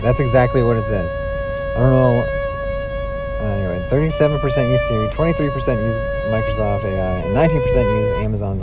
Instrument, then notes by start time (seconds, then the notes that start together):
violin
0.00 C#5
4.09 D5
5.16 C#5
7.21 B4